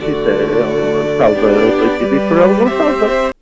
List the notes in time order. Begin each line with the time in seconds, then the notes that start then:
0.00 D3 A3 F#4 D5
1.33 B3 D4 G4
1.99 G3 G4 B4
2.65 C4 C5 E5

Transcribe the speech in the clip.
isso é, é, salva a noite eleitoral, não salva.